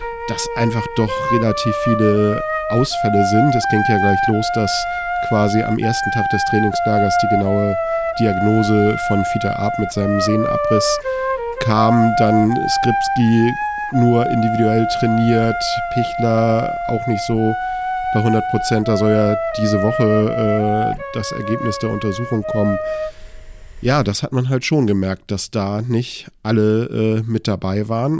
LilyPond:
\new Staff \with { instrumentName = "flute" } { \time 4/4 \tempo 4 = 83 ais'4. c''8 d''4 dis''4 | f''4 g''4 f''2 | g''4~ g''16 f''4 e''4 f''8.~ | f''4.~ f''16 dis''8 d''4 c''8 ais'16 |
c''16 f''4 g''4 gis''4 f''8.~ | f''1 | fis''2 e''4 dis''4 | e''8 fis''8 cis''2 dis''4 | }